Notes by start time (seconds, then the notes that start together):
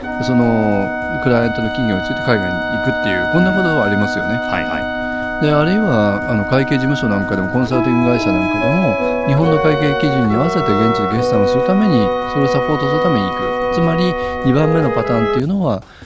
0.00 B3 D#4 B4 F#5
7.70 E4 G#5
8.16 D#4
8.58 C#4 C#5
8.98 B3
9.42 A#3 F#4 F#5
10.29 F#3 A#4 E5
11.14 B3 B4 D#5
14.59 A#3 G#4
15.02 G#3 E5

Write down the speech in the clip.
そのクライアントの企業について海外に行くっていうこんなことはありますよね。うん、はいはい。であるいはあの会計事務所なんかでもコンサルティング会社なんかでも日本の会計基準に合わせて現地で決算をするためにそれをサポートするために行く。つまり2番目のパターンっていうのは